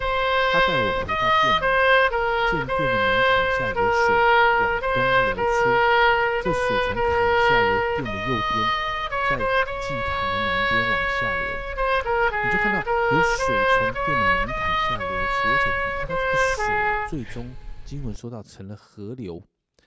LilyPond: \new Staff \with { instrumentName = "oboe" } { \time 4/4 \tempo 4 = 112 c''2 dis''4 c''4 | ais'4 c''2 ais'4~ | ais'4 c''4 ais'2 | b'4 ais'2 dis''4~ |
dis''4 cis''8 c''8 cis''2~ | cis''2 c''8 ais'8 gis'4 | ais'4 c''4 cis''4 dis''4 | cis''2 c''4 gis'4 | }